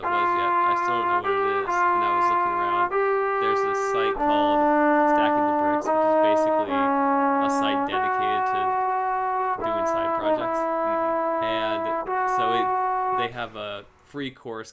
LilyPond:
\new Staff \with { instrumentName = "trombone" } { \time 4/4 \tempo 4 = 144 f'2. g'4 | f'2. g'4~ | g'2 d'2~ | d'2 dis'2 |
cis'2. fis'4~ | fis'2. e'4~ | e'8 dis'8 e'2.~ | e'4 fis'2. | }